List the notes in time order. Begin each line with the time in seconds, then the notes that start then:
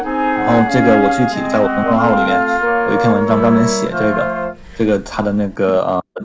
0.00 C4 D#4 G#4 G#5
0.36 F#5
0.63 C#4 F5
0.71 C#4
1.31 G#3 C4 D#5
1.62 F#4
1.94 A3 F4 F5
2.60 A#3 C#5
3.23 G3 E4
3.88 F3 A3 F4 C5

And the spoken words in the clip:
然后，这个我具体在我公众号里面有一篇文章专门写这个，这个它的那个呃